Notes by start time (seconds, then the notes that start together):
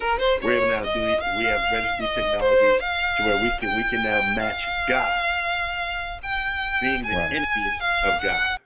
0.00 A#4
0.18 C5
0.41 C#5
0.83 D#5
1.20 F5
1.99 D#5
2.39 C5
2.80 F5
3.61 G5
4.39 F5
6.22 G5
7.03 G#5
7.79 F5
8.19 F#5